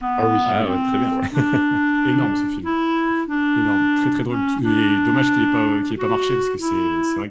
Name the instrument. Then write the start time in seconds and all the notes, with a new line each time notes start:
clarinet
0.01 B3
0.65 C4
1.31 D4
2.62 E4
3.27 D4
4.27 C#4
4.62 D4
5.96 F#4
6.58 E4